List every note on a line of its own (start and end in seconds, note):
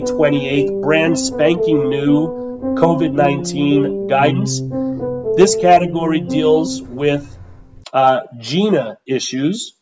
0.00 0.53 B3
0.53 1.04 G3
1.04 1.31 C4
1.31 1.56 B3
1.56 2.06 A3
2.06 2.59 B3
2.61 3.14 C4
3.17 3.69 F3
3.69 4.19 G3
4.19 4.70 C3
4.70 4.97 C4
4.99 5.23 B3
5.23 5.76 A3
5.78 6.27 F3
6.27 6.79 C4